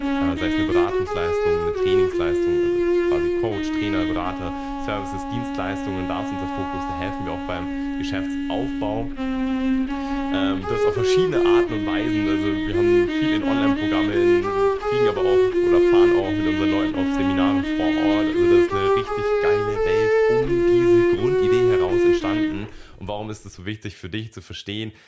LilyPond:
\new Staff \with { instrumentName = "viola" } { \time 4/4 \tempo 4 = 85 cis'8 dis'8 f'16 fis'16 gis'4 fis'8 f'4~ | f'4 dis'4 cis'2~ | cis'1~ | cis'4 c'4 cis'4 gis'8 fis'8 |
f'8 dis'4. f'8 dis'8 cis'8 dis'8 | f'8 g'8 gis'8 fis'8 f'4 dis'4 | cis'4 dis'4 f'8 g'8 gis'4 | a'4 f'4 fis'4 f'8 dis'8 | }